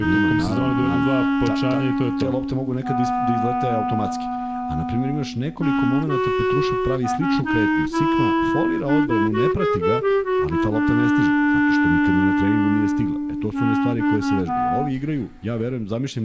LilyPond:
\new Staff \with { instrumentName = "clarinet" } { \time 4/4 \tempo 4 = 129 dis'4 cis'2.~ | cis'2 b2~ | b1 | cis'4 fis'2 b8 cis'8 |
dis'4 e'2 d'8 e'8 | fis'8 gis'8 a'8 g'8 fis'8 e'8 d'4~ | d'1~ | d'4 cis'4 d'8 cis'8 b4 | }